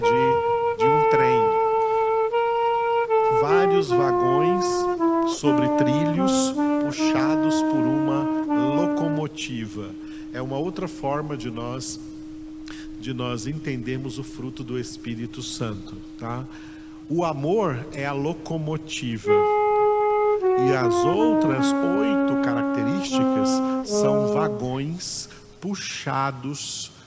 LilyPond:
\new Staff \with { instrumentName = "saxophone" } { \time 4/4 \tempo 4 = 78 ais'4 a'2 ais'4 | a'8 g'8 f'4. e'8 d'4 | c'8 d'8 dis'2 d'4 | dis'1~ |
dis'1~ | dis'1~ | dis'4 gis'4. fis'8 f'8 dis'8 | cis'2 c'4 gis4 | }